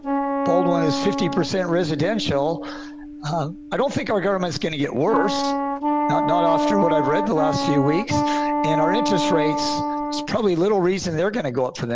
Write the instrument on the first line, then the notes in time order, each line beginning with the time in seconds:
saxophone
0.00 C#4
1.48 D4
5.04 C#4
5.79 D4
7.30 C#4
8.06 D4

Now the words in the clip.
Balwin is 50% residential, uh, I don't think our government's going to get worse not not after what I've read the last few weeks. And our interest rates, it's probably little reason they're going to go up for the